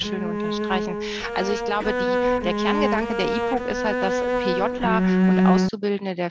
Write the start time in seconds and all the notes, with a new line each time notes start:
0.02 G#3
1.20 A#3
1.83 B3
2.41 G#3
2.98 A#3
3.57 B3
4.83 F#3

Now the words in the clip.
schön unterstreichen. Also ich glaube, die, der Kerngedanke der IPOC ist halt, dass PJler und Auszubildende der